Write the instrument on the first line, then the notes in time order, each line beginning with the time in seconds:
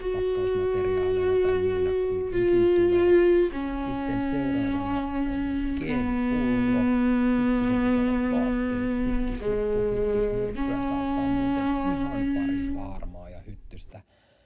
viola
0.00 F#4
2.32 F4
3.52 C#4
5.87 B3
9.40 G#3
10.55 C#4